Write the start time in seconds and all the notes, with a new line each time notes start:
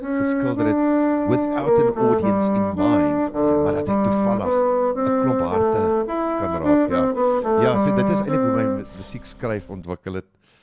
0.00 C#4
0.55 D4
1.64 A#3
1.94 A3
2.20 G3
2.75 D4
3.32 D3
3.86 G3
4.41 B3
4.94 C4
5.49 A3
6.07 E4
6.63 D4
6.89 C4
7.14 B3
7.43 A3
7.71 G3
8.26 C4